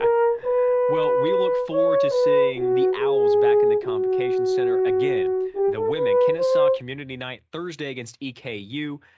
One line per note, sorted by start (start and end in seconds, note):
0.00 0.41 A#4
0.43 1.70 B4
1.70 2.10 C#5
2.10 2.53 B4
2.56 2.96 F#4
2.96 3.81 G#4
3.83 5.53 F#4
5.54 5.75 G4
5.76 5.95 A4
5.95 6.37 B4
6.37 6.79 C5